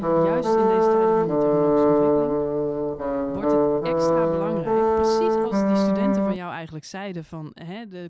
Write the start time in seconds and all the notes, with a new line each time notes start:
0.00 E3
0.42 A3
1.26 D3
2.98 C#3
3.40 D3
3.80 E3
4.64 A3
5.50 G3